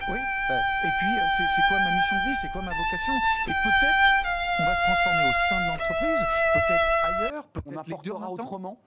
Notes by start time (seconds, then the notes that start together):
0.00 G5
2.70 A5
3.47 G5
4.23 F5
5.79 E5